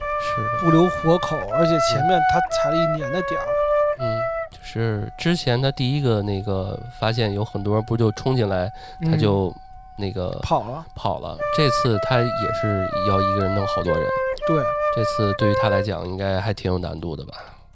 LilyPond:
\new Staff \with { instrumentName = "flute" } { \time 4/4 \tempo 4 = 121 d''2. e''4 | fis''4 e''4 cis''4 d''4 | e''4 fis''2.~ | fis''1~ |
fis''1~ | fis''2. d''4 | e''2 d''4 e''8 d''8 | c''4 d''2 c''4 | }